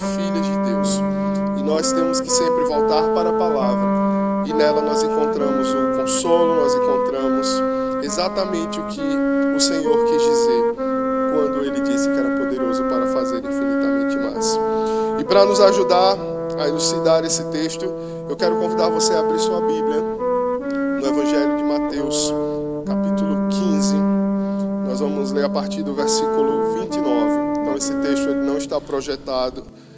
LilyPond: \new Staff \with { instrumentName = "bassoon" } { \time 4/4 \tempo 4 = 67 g2 c'8 b8 a4 | g4 a4 c'4 b4 | c'4 gis4 cis'4 ais4 | c'4 cis'4 c'4 cis'4 |
a4 b4 e2~ | e8 a2 b8 cis'8 d'8~ | d'8 d4 g2~ g8~ | g4 a4 d'4 cis'4 | }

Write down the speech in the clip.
filhas de Deus. E nós temos que sempre voltar para a palavra. E nela nós encontramos o consolo, nós encontramos exatamente o que o Senhor quis dizer quando ele disse que era poderoso para fazer infinitamente mais. E para nos ajudar a elucidar esse texto, eu quero convidar você a abrir sua Bíblia no Evangelho de Mateus, capítulo 15. Nós vamos ler a partir do versículo 29. Então esse texto ele não está projetado